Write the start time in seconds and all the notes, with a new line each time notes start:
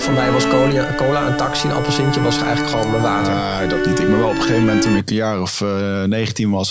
0.00 A3 C#4 A4 E5
0.72 D4 F#5
1.44 D3
3.57 D4 F#4
4.27 C#4 E4 A5
4.66 G5
4.83 A5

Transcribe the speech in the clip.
Voor mij was cola, cola een taxi, een appelsintje was eigenlijk gewoon mijn water. Ah, dat niet. Ik ben wel op een gegeven moment, toen ik een jaar of eh 19 was,